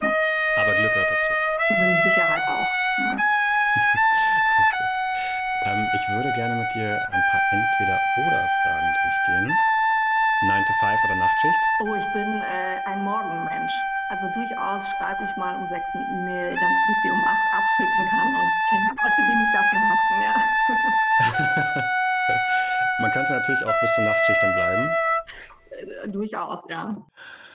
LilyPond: \new Staff \with { instrumentName = "trumpet" } { \time 4/4 \tempo 4 = 76 dis''2 e''4 fis''4 | gis''4 a''4 fis''2~ | fis''4 g''2. | a''2. g''4~ |
g''1~ | g''4 a''2. | gis''4 a''2 fis''4~ | fis''2 e''2 | }